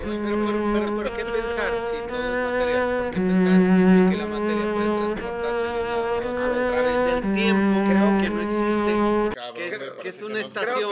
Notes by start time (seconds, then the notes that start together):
0.03 G#3
1.06 A#3
2.09 B3
3.15 F#3
4.12 G#3
5.20 A#3
6.22 B3
7.22 G3
8.27 G#3